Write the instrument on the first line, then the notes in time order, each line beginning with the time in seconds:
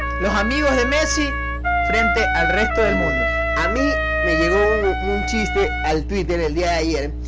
trumpet
0.00 C#5
1.64 F5
2.16 F#5
2.70 E5
3.76 D#5
4.83 F#5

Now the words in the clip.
los amigos de Messi frente al resto del mundo. A mí me llegó un, un chiste al Twitter el día de ayer